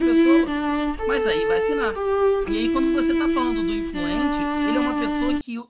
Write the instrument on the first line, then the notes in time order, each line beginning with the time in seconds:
viola
0.00 E4
0.46 D4
0.98 A4
1.95 G4
2.47 E4
3.93 D4